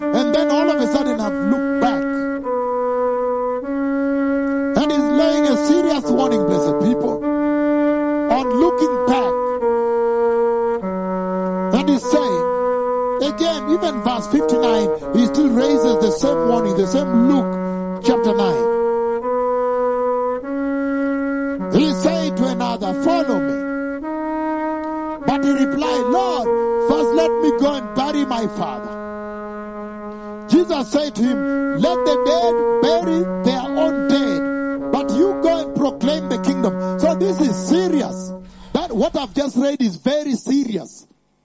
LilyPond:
\new Staff \with { instrumentName = "bassoon" } { \time 4/4 \tempo 4 = 50 d'4 cis'4 b4 cis'4 | d'4 d4 d'4 b4 | ais4 fis4 b4 gis4 | dis8 cis8 dis8 e8 fis4 ais4 |
b4 cis'4 fis4 cis'4 | dis'4 cis'8 b8 ais4 gis4~ | gis2 cis'8 b8 ais8 fis8 | cis'4 cis4 fis2 | }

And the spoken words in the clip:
And then all of a sudden I've looked back. And he's laying a serious warning, blessed people, on looking back. And he's saying, again, even verse 59, he still raises the same warning, the same Luke chapter 9. He said to another, follow me. But he replied, Lord, first let me go and bury my father. Jesus said to him, let the dead bury their own dead, but you go and proclaim the kingdom. So this is serious. That what I've just read is very serious.